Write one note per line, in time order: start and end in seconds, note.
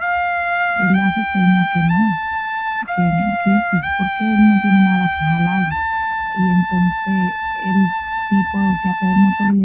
0.00 0.94 F5
0.94 1.89 G5
1.89 2.84 A5
2.87 3.82 F5
3.82 5.70 G5
5.70 9.51 A5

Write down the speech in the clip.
él le hace seña que no, que trippy, porque él no tiene nada que jalar. Y entonces el tipo se apega del motor y le